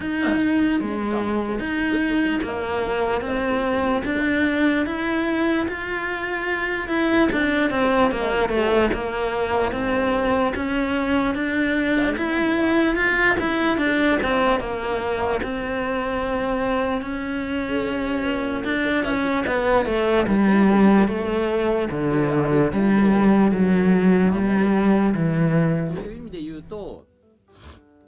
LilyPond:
\new Staff \with { instrumentName = "cello" } { \time 4/4 \tempo 4 = 74 dis'4 gis4 dis'4 ais4 | c'4 d'4 e'4 f'4~ | f'8 e'8 d'8 c'8 ais8 a8 ais4 | c'4 cis'4 d'4 e'4 |
f'8 e'8 d'8 c'8 ais4 c'4~ | c'4 cis'2 d'8 cis'8 | b8 a8 g4 a4 d4 | g4 fis4 g4 e4 | }